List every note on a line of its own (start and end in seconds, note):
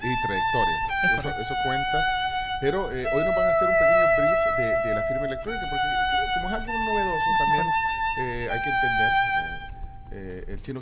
0.00 0.89 A5
0.89 1.19 G5
1.23 3.03 F#5
3.03 5.46 E5
5.46 6.67 F#5
6.67 8.47 A5
8.47 9.69 G5